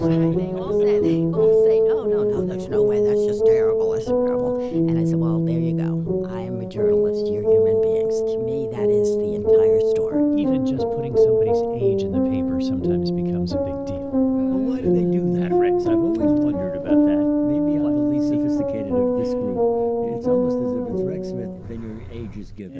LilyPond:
\new Staff \with { instrumentName = "tuba" } { \time 4/4 \tempo 4 = 89 e8 fis8 gis8 e8 a4 gis8 fis8 | gis4 a4 b4 e4~ | e4 fis4 gis4 a4~ | a4 gis4 a4 d'8 c'8 |
ais8 a8 ais8 g8 c'4 f4 | cis'4 c'4 f4 f'8 e'8 | d'8 cis'8 d'2~ d'8 cis'8 | b4 ais4 b4 fis4 | }